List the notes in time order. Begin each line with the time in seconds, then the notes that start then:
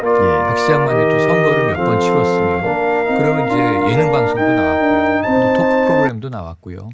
0.00 A#3 F4 A#4 D5
0.88 D#3 G4 D#5
1.74 F3 C4 A4 F5
2.61 A#3 D4 A#4
3.05 C4 D#4
3.48 D4 F4
3.94 A#3 D4
4.36 D#4 G5
4.79 D4
5.22 C4 C5 A5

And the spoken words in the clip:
예. 박 시장만 해도 선거를 몇 번 치렀으며 그러면 이제 예능 방송도 나왔고요. 또 음. 토크 프로그램도 나왔고요.